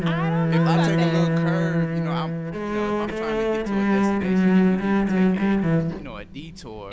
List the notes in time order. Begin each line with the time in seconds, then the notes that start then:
0.00 E3
2.52 G#3
3.10 A3
3.64 G3
4.22 F#3
4.79 G3
5.08 F#3
5.38 G3
5.62 E3